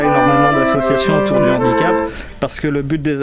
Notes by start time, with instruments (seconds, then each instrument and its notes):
0.00 bassoon B3, clarinet D4, oboe D5, flute G5
0.27 flute F5
0.49 bassoon C4, clarinet E4, flute E5
0.78 clarinet G4, oboe C5
1.04 bassoon G3, flute D5
1.30 clarinet F4, oboe B4
1.55 bassoon A3, clarinet E4, oboe A4, flute C5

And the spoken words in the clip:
a énormément d'associations autour du handicap, parce que le but des